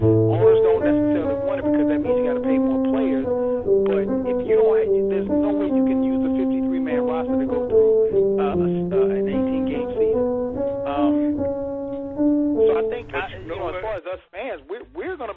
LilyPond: \new Staff \with { instrumentName = "tuba" } { \time 4/4 \tempo 4 = 148 a,4 a4 d'4 cis'4 | d'4 b4 c'2 | b4 g4 c'8 b8 a4 | g4 d'4 c'2~ |
c'4 b4 c'8 b8 a4 | g4 f4 g4 c'4 | b8 a8 b4 cis'4 d'4 | cis'2 d'4 a4 | }